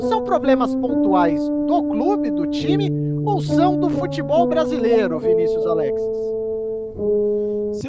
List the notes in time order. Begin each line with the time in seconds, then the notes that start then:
0.00 B3
0.43 C4
0.88 D4
2.60 D3
3.48 D4
3.93 C#4
4.35 B3
5.21 A3
6.97 G#3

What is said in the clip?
são problemas pontuais do clube, do time, ou são do futebol brasileiro, Vinícius Alexis? Se